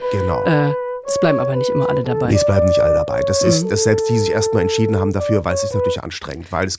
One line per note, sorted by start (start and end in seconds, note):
0.00 1.03 B4
1.04 1.53 C#5
1.53 2.04 B4
2.05 2.31 A4
2.32 3.07 D5
3.07 3.59 C#5
3.61 5.16 A4
5.17 5.43 D5
5.46 5.71 C#5
5.71 5.96 B4